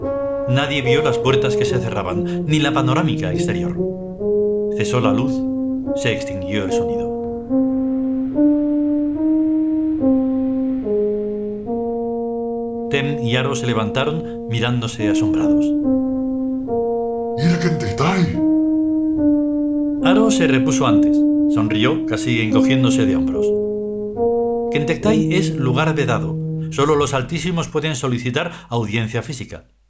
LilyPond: \new Staff \with { instrumentName = "tuba" } { \time 4/4 \tempo 4 = 72 cis'4 ais8 gis8 fis8 f8 dis4 | f8 fis8 gis4 c'4 cis'4 | ais4 c'4 d'4 dis'4 | c'4 gis4 ais2~ |
ais2 dis'8 d'8 c'4 | ais2 dis'4 d'4 | c'4 d'4 dis'4 c'4 | gis4 ais4 dis2 | }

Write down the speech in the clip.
Nadie vio las puertas que se cerraban, ni la panorámica exterior. Cesó la luz, se extinguió el sonido. Tem y Aro se levantaron mirándose asombrados. Aro se repuso antes, sonrió casi encogiéndose de hombros. Kentektai es lugar vedado. Solo los altísimos pueden solicitar audiencia física.